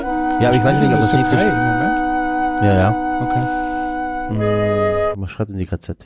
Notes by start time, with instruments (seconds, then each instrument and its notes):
0.00 bassoon B3, clarinet D#4, oboe B4, flute F#5
4.35 clarinet G#4, flute D#5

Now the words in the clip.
Ja, aber ich weiß nicht, ob das nächste. im Moment. Ja, ja. Okay. Hm, was schreibt in die KZ?